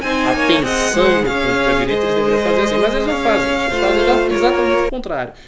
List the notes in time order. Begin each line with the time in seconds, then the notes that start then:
0.00 C4 D#4 C5 G#5
0.33 A#3 C#5
0.62 C4 G#4 D#5 F#5
0.92 G#3 C5
1.25 C#4 C#5 F5
1.87 G#3 C5 D#5
3.06 C#4 C#5 F5
3.69 A3 F4 C5
4.29 A#4 C#5
4.35 A#3